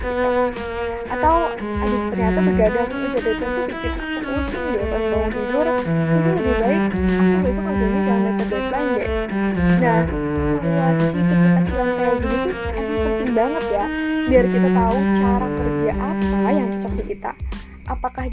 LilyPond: \new Staff \with { instrumentName = "cello" } { \time 4/4 \tempo 4 = 113 b4 ais4 b8 ais8 gis4 | fis4 b8 cis'8 dis'8 b8 e'8 dis'8 | cis'8 b8 a4 b4 e4 | a8 g8 fis4 g2 |
c'8 b8 a8 g8 f8 e8 d4 | e4 f4 b4 c'8 ais8 | a4 ais4 dis'4 fis4 | g4 d4 g2 | }